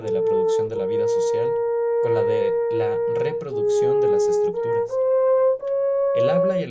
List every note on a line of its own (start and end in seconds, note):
0.00 0.70 A4
0.72 3.49 A#4
3.49 4.53 G#4
4.53 4.88 A#4
4.89 5.58 C5
5.59 6.64 C#5